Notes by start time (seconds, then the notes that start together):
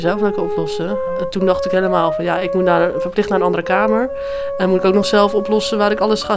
0.01 G#4
0.87 C5
1.37 C#5
1.79 D#5
2.24 C#5
2.90 C5
3.15 G#4
3.61 C5
4.04 C#5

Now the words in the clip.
zelf lekker oplossen. En toen dacht ik helemaal van ja, ik moet naar, verplicht naar een andere kamer. En moet ik ook nog zelf oplossen waar ik alles ga